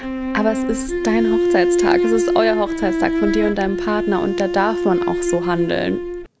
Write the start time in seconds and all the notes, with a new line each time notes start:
0.00 C4
0.88 F4
2.66 E4
3.56 F4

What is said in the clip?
Aber es ist dein Hochzeitstag, es ist euer Hochzeitstag von dir und deinem Partner und da darf man auch so handeln.